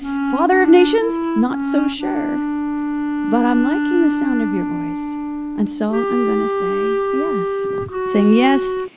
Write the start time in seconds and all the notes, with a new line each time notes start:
0.00 C#4
0.48 D4
0.97 E4
1.45 C#4
1.97 D4
5.90 G4
7.89 F#4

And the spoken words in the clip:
Father of nations, not so sure. But I'm liking the sound of your voice. And so I'm going to say yes. Saying yes.